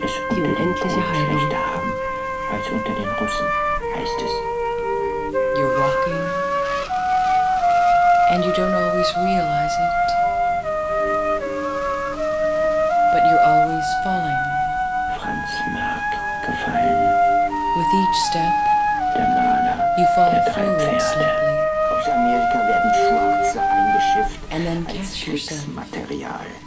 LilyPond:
\new Staff \with { instrumentName = "flute" } { \time 4/4 \tempo 4 = 79 c''1 | d''4 ais'2 c''4 | cis''4 fis''4 f''4 dis''4 | f''2 dis''4 cis''4 |
dis''4 f''4 fis''2 | gis''2 f''4 ais''4 | gis''4 fis''4 f''4 dis''4~ | dis''4 f''2 g''4 | }